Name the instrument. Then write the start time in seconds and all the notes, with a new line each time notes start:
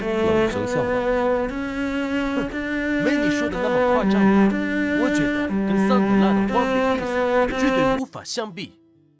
cello
0.00 A3
0.51 B3
1.50 C#4
2.52 D4
3.52 B3
4.00 G3
4.50 D4
5.49 G3
6.49 C4
6.99 B3
7.51 C4